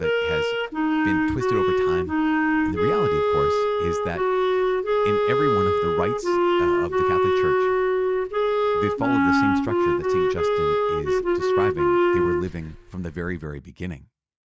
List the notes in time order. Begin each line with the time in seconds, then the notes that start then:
0.00 A#4
0.72 D#4
1.36 F#4
2.05 D#4
2.73 G#4
4.14 F#4
4.83 G#4
6.22 F4
6.88 F#4
8.30 G#4
8.97 C#4
9.66 F4
9.99 F#4
10.34 G#4
11.03 F#4
11.23 F4
11.38 F#4
11.74 F4